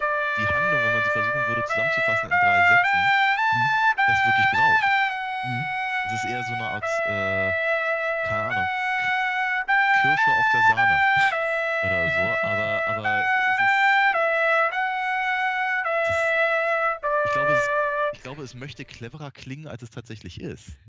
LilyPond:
\new Staff \with { instrumentName = "trumpet" } { \time 4/4 \tempo 4 = 106 d''2. e''4 | f''4 g''4 a''4 g''4 | a''8 g''8 fis''2. | e''2. fis''4~ |
fis''4 g''4 a''4 g''4 | e''2. fis''4 | g''4 e''4 fis''2 | e''2 d''2 | }